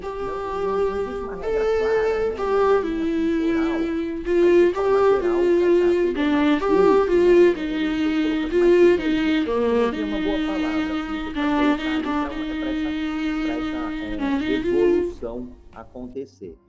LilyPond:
\new Staff \with { instrumentName = "viola" } { \time 4/4 \tempo 4 = 127 g'2. a'4~ | a'4 g'4 e'2~ | e'4 f'4 g'4 f'4~ | f'4 d'4 g'4 f'4 |
dis'2 f'4 dis'4 | ais4 dis'2. | d'4 dis'8 d'8 dis'2~ | dis'2 cis'8 dis'8 f'4 | }